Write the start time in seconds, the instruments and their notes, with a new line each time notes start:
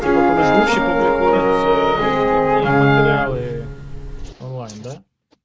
0.00 double bass C#4, horn F4, flute G#4, oboe F5
0.34 double bass C4, horn D#4
0.65 double bass A#3, horn C#4, flute A#4
0.98 double bass G#3
1.31 double bass F#3, oboe D#5
1.99 double bass G#3, horn C4, flute G#4
2.63 double bass C#3, horn G#3, oboe F5